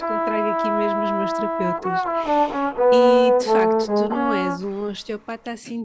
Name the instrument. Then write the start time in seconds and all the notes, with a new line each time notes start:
trombone
0.00 E4
1.83 F#4
2.05 E4
2.25 D4
2.52 C#4
2.77 B3
3.44 A3
3.86 G#3
4.14 C#4